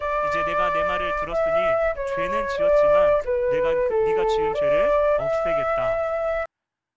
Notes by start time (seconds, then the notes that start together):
0.00 D5
1.30 E5
1.95 C#5
2.57 D5
3.25 B4
3.89 A4
4.53 D5
5.18 E5